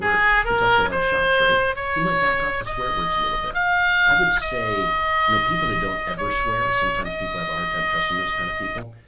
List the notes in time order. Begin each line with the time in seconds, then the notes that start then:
0.01 G#4
0.45 A#4
0.91 C5
1.75 C#5
2.65 D#5
3.54 F5
4.40 D#5
6.17 C#5
7.04 D#5